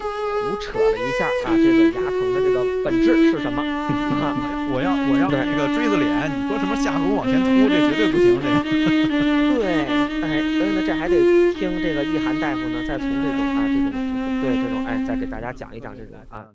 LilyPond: \new Staff \with { instrumentName = "viola" } { \time 4/4 \tempo 4 = 125 gis'4. a'8 b'4 e'4 | fis'2 e'4 d'4~ | d'2 cis'4 d'4~ | d'4 cis'2 c'4 |
d'8 dis'8 f'8 d'8 dis'4 d'4 | dis'8 d'8 dis'2 f'4 | dis'2. cis'4~ | cis'4 c'2. | }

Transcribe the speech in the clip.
胡扯了一下啊，这个牙疼的这个本质是什么啊？我要我要我要那个锥子脸，你说什么下颌往前凸，这绝对不行。这个对， 哎，所以呢，这还得听这个易涵大夫呢，再从这种啊这种对这种哎，再给大家讲一讲这种啊。